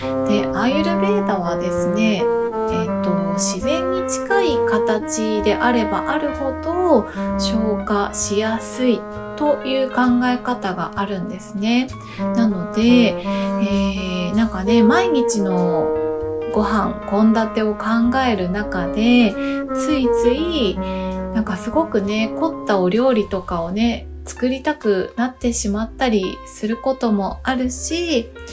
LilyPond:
\new Staff \with { instrumentName = "bassoon" } { \time 4/4 \tempo 4 = 84 c4 g4 f4 ais8 a8 | g4 c'4 ais4 dis'4~ | dis'2 g4 gis4~ | gis1~ |
gis4 g8 gis8 f8 g4 gis8~ | gis8 ais4 dis2 gis8~ | gis2 cis4 cis'8 c'8 | ais8 gis8 fis4 gis4 cis4 | }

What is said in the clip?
でアーユルベーダはですねえっと自然に近い形であればあるほど消化しやすいという考え方があるんですね。なので、えーなんかね毎日のご飯献立を考える中でついついなんかすごくね凝ったお料理とかをね作りたくなってしまったりすることもあるし